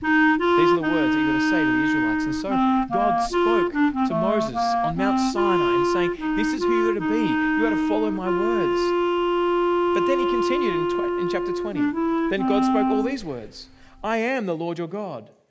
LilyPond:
\new Staff \with { instrumentName = "clarinet" } { \time 4/4 \tempo 4 = 146 dis'4 f'4 dis'2~ | dis'2 c'4 ais4 | f'4 d'8 c'8 a4 ais4 | c'4 f'2 dis'4 |
f'4 dis'2. | f'1~ | f'1~ | f'8 d'8 e'4 c'2 | }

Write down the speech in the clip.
These are the words that you've got to say to the Israelites. And so God spoke to Moses on Mount Sinai and saying, This is who you are to be. You are to follow my words. But then he continued in, tw- in chapter 20. Then God spoke all these words I am the Lord your God,